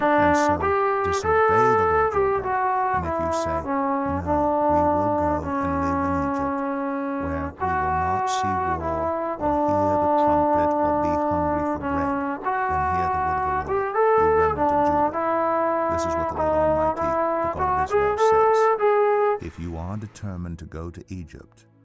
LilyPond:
\new Staff \with { instrumentName = "trombone" } { \time 4/4 \tempo 4 = 99 d'4 g'4 a'4. g'8 | fis'4 e'4 cis'4 d'4~ | d'4 cis'2.~ | cis'8 fis'2 e'4 d'8~ |
d'2.~ d'8 cis'8~ | cis'8 fis'2 g'8 a'4 | d'4 e'2 dis'4 | e'4 fis'8 gis'8 a'4 gis'4 | }